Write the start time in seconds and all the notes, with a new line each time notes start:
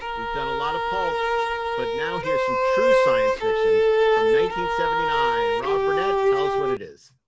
0.00 A#4
2.23 C5
3.40 A4
4.50 A#4
5.64 G4